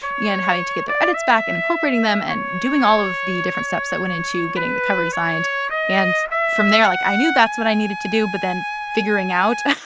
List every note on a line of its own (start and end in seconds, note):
0.02 0.87 C#5
0.87 1.13 D5
1.13 2.28 E5
2.28 4.56 C#5
4.56 5.12 B4
5.12 5.69 C#5
5.70 6.27 D#5
6.30 6.84 E5
6.84 7.42 F#5
7.42 9.71 G#5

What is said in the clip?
and having to get their edits back and incorporating them and doing all of the different steps that went into getting the cover designed. And from there, like I knew that's what I needed to do, but then figuring out